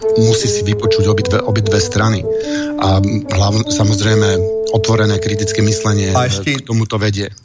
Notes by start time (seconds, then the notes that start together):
0.01 A3
0.40 G#3
0.82 A3
1.20 B3
1.63 A3
1.82 B3
2.01 C#4
2.23 A3
2.43 D4
3.24 C#4
3.64 D4
4.07 A3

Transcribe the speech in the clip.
musí si vypočuť obidve, obidve strany. A hlavne, samozrejme, otvorené kritické myslenie a ešte, k tomuto vedie.